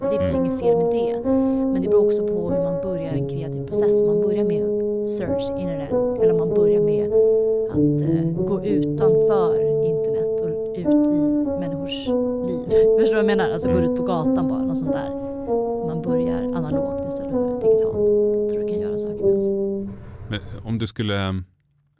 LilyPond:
\new Staff \with { instrumentName = "tuba" } { \time 4/4 \tempo 4 = 97 cis'8 c'8 ais4 c'4 gis4 | cis'4 cis4 gis2~ | gis8 cis'4 b8 a8 gis4 a8~ | a8 d8 e8 fis8 d8 a4.~ |
a4. d'4 cis'4 b8~ | b8 a4. b4 c'4 | cis'4 ais4 b4 cis'4 | b8 a8 gis2 g4 | }